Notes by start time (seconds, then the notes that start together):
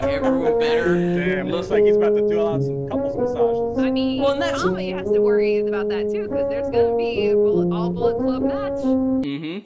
0.01 C#4
0.21 C4
0.42 A#3
0.84 F3
1.24 F#3
1.70 G#3
2.52 C#3
2.92 C#4
3.17 B3
3.35 A#3
3.75 C4
4.17 C#4
4.62 F#3
5.03 G#3
6.30 C#4
6.72 A#3
7.16 G#3
7.52 F3
8.00 A#3
8.18 C4
8.41 C#4
8.82 C4